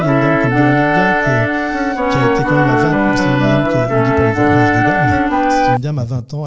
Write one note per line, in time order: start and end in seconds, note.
0.00 0.49 C#4
0.00 0.50 E4
0.00 0.48 E5
0.07 1.96 A4
0.49 1.94 D4
0.49 1.72 D4
0.49 1.21 F#5
1.23 1.46 E5
1.46 3.38 F#5
1.72 1.95 C#4
1.95 2.19 B3
1.95 2.41 C#4
1.95 2.41 C#5
2.20 2.43 A#3
2.41 2.67 B3
2.41 3.85 D4
2.41 2.89 F#4
2.67 2.91 A3
2.91 3.15 G3
2.91 3.87 B4
3.16 3.39 F#3
3.39 3.62 G3
3.39 4.33 E5
3.62 3.86 E3
3.87 4.34 A3
3.87 4.33 C#4
3.87 5.31 A4
4.33 4.82 D3
4.33 5.77 D4
4.33 5.29 F#5
4.82 5.06 D4
5.09 5.29 C#4
5.29 5.77 B3
5.29 5.77 B4
5.29 5.77 G5